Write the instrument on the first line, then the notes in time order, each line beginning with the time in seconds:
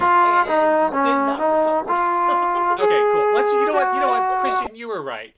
trombone
0.00 F4
0.47 D#4
0.92 C#4
1.38 D#4
1.88 F4
2.79 G#4
3.72 F#4